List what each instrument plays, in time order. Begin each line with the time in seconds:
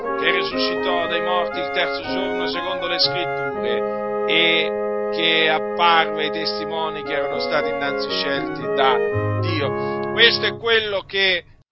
0.00 tuba A#3, trombone C#4, horn G4, trumpet C#5
0.51 trombone C4, tuba C4, horn G#4, trumpet D#5
0.78 trombone D#4
1.01 tuba G#3, trombone G#4, horn C5
1.50 tuba C#4, horn C#5, trumpet F5
2.02 tuba C4, trombone D#4, horn G#4, trumpet F#5
2.53 tuba C#4, trombone F4, horn C#5, trumpet G#5
2.79 trombone F#4, trumpet F#5
3.02 tuba C#3, trombone G#4, trumpet F5
3.54 tuba G#3, horn C5, trumpet D#5
7.04 tuba C#4, horn C#5, trumpet F5
7.32 tuba B3
7.58 tuba A#3, trombone C#4
7.83 tuba G#3, horn C5
8.07 tuba F#3, horn A#4, trumpet D#5
8.33 tuba D#3, horn F#4, trumpet F5
8.46 trumpet F#5
8.60 tuba G#3, horn G#4, trumpet D#5
8.86 trombone A#3
9.09 tuba G#2, trombone C4
9.35 horn F#4
9.45 trumpet C#5
9.59 tuba C#3, trombone G#3, horn F4